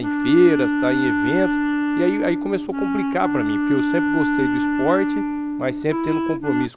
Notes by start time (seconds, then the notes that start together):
0.00 D4
2.68 C#4
3.18 D4
5.88 E4
6.39 D4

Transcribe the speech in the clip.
em feiras, estar tá em eventos. E aí, aí começou a complicar para mim, porque eu sempre gostei do esporte, mas sempre tendo compromisso